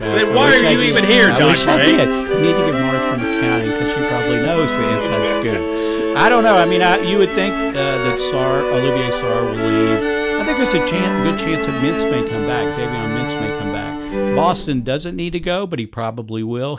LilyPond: <<
  \new Staff \with { instrumentName = "violin" } { \time 4/4 \tempo 4 = 132 c''2 d''4 e''4~ | e''4 d''4 e''4 g''4 | fis''2 e''4 d''4 | cis''1 |
e''4 fis''4 d''2~ | d''4 e''4 fis''2 | e''2. fis''4~ | fis''2. b'4 | }
  \new Staff \with { instrumentName = "violin" } { \time 4/4 e'2 g'2~ | g'2. a'4~ | a'2 b'2 | a'1~ |
a'4 cis''4 b'2~ | b'4 a'2 b'4~ | b'4 a'2.~ | a'2. g'4 | }
  \new Staff \with { instrumentName = "viola" } { \time 4/4 a2 b4 c'4~ | c'4 g4 c'8 d'8 e'4 | d'2 b4 e'4~ | e'1 |
cis'4 fis'2. | g'4 e'4 d'2~ | d'4 cis'2 d'4~ | d'1 | }
  \new Staff \with { instrumentName = "cello" } { \time 4/4 a2 g4 c'4~ | c'4 b4 c'4 cis'4 | d'2 gis2 | a1~ |
a4 ais4 b2~ | b4 cis'4 d'4 b4 | g4 a2 d4~ | d2. g4 | }
>>